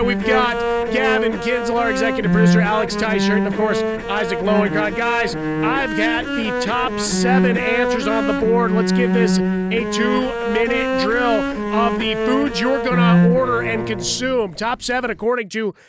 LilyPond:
\new Staff \with { instrumentName = "cello" } { \time 4/4 \tempo 4 = 135 g8 a8 ais4 a4 ais4 | c'4 f4 ais8 gis8 g4 | a4 ais4 g8 dis8 ais4 | dis4 dis'4 cis'8 b8 ais8 gis8 |
fis4 b4 cis'4 fis4~ | fis2 gis4 ais4 | c'4 cis'4 gis4 a4 | ais4 f4 ais,2 | }